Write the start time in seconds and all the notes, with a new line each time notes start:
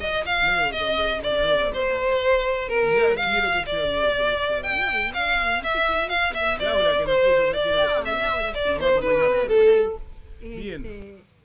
0.00 D#5
0.25 F5
0.72 D#5
1.23 D5
1.73 C5
2.68 A#4
3.16 F5
3.66 D5
4.63 G5
5.14 F5
5.63 E5
6.09 F5
6.33 E5
6.59 D5
7.05 C5
7.53 D5
8.05 E5
8.54 D5
8.80 C5
9.01 B4
9.48 A4